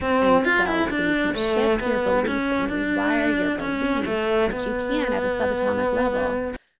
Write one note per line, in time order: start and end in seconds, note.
0.00 0.44 C4
0.44 0.66 F4
0.66 0.89 E4
0.90 1.34 D4
1.34 1.79 A3
1.80 2.25 B3
2.26 2.68 C#4
2.68 3.59 D4
3.59 4.04 C#4
4.05 4.50 A3
4.51 6.54 B3